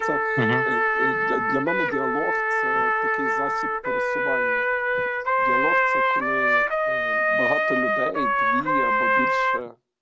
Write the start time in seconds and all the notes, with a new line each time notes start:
0.00 A4
1.66 B4
1.91 A4
3.84 B4
5.25 C5
6.20 D5
6.70 D#5
8.14 C#5
8.65 C5